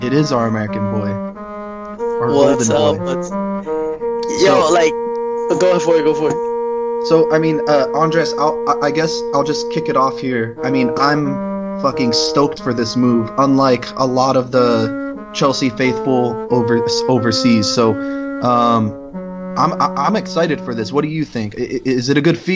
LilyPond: \new Staff \with { instrumentName = "bassoon" } { \time 4/4 \tempo 4 = 91 gis4 g4 gis4 ais4 | dis8 f8 g8 dis8 ais2~ | ais1~ | ais1 |
dis4 g4 dis4 gis4~ | gis2 cis'4 gis4 | a4 ais4 c'4 cis'4 | cis4 fis2. | }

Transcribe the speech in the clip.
It is our American boy, our What's golden up? boy. What's yo So- like? Go for it. Go for it. So I mean, uh, Andres, I'll, I- guess I'll just kick it off here. I mean, I'm fucking stoked for this move, unlike a lot of the Chelsea faithful over overseas. So, um, I'm I'm excited for this. What do you think? Is it a good fee?